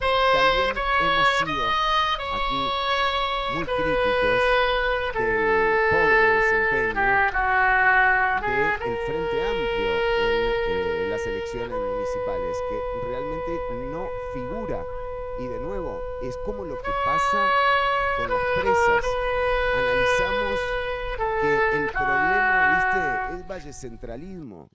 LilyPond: \new Staff \with { instrumentName = "oboe" } { \time 4/4 \tempo 4 = 82 c''4 cis''4 dis''4 cis''4~ | cis''4 b'2 a'4~ | a'4. g'8 fis'4. gis'8 | ais'1 |
b'1~ | b'2. cis''4~ | cis''4 b'8 ais'8 b'2~ | b'4 a'4 fis'2 | }